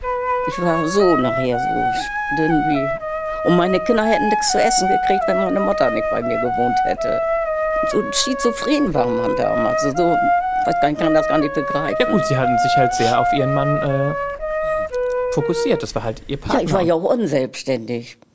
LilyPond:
\new Staff \with { instrumentName = "flute" } { \time 4/4 \tempo 4 = 121 b'4 cis''4 dis''8 e''8 fis''4 | gis''4 fis''8 e''8 dis''2 | gis''4 fis''4. e''8 dis''4~ | dis''8 e''8 fis''4 e''4 dis''4 |
cis''2 b'4 dis''4 | f''4 fis''8 f''8 dis''4 cis''4 | dis''4 f''4 fis''8 f''8 dis''4 | cis''4 dis''4 b'4 ais'4 | }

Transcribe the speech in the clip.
Ich war so nachher so dünn wie. Und meine Kinder hätten nichts zu essen gekriegt, wenn meine Mutter nicht bei mir gewohnt hätte. So schizophren war man damals. So, ich gar nicht, kann das gar nicht begreifen. Ja gut, Sie hatten sich halt sehr auf Ihren Mann äh, fokussiert. Das war halt Ihr Partner. Ja, ich war ja auch unselbstständig.